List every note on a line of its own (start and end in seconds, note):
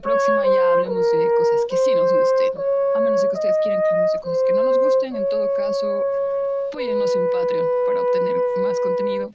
0.03 0.43 C#5
0.43 0.85 C5
0.86 1.69 A#4
1.69 2.54 C5
2.55 3.35 C#5
3.35 4.19 D#5
4.23 5.07 C5
5.10 6.76 C#5
6.76 9.29 B4